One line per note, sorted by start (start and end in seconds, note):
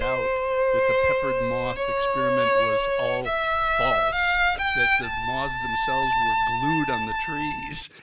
0.00 1.76 C5
1.76 3.21 C#5
3.25 4.12 E5
4.12 4.57 F5
4.58 5.02 G5
5.02 7.82 A5